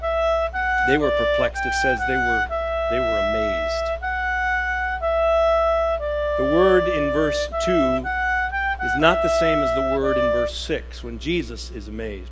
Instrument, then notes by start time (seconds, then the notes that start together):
clarinet
0.00 E5
0.52 F#5
0.99 D5
1.53 G5
1.98 F#5
2.49 E5
4.00 F#5
5.00 E5
5.99 D5
7.51 E5
8.03 F#5
8.50 G5
8.78 F#5
9.00 E5
10.01 D5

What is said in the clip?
they were perplexed. It says they were, they were amazed. The word in verse 2 is not the same as the word in verse 6 when Jesus is amazed.